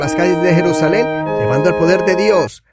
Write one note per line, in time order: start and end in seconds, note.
0.00 2.47 D#4
0.00 0.64 D#4
0.00 1.22 A#4
0.00 1.24 G5
0.66 1.25 D#3
1.22 2.47 G#3
1.22 2.46 C5
1.22 2.47 G#5